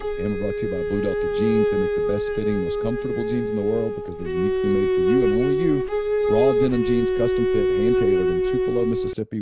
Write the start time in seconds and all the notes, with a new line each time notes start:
0.00 G#4
4.25 F#4
5.88 G#4
6.71 F#4